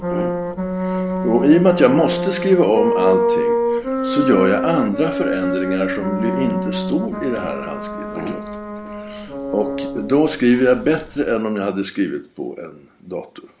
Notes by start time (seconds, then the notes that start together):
0.00 F3
0.56 F#3
1.63 F3
2.72 A#3
3.82 C4
4.91 C#4
5.99 F#3
7.11 G#3
9.27 C#3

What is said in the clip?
Mm. Och i och med att jag måste skriva om allting så gör jag andra förändringar som inte står i det här handskrivna mm. klottret. Och då skriver jag bättre än om jag hade skrivit på en dator.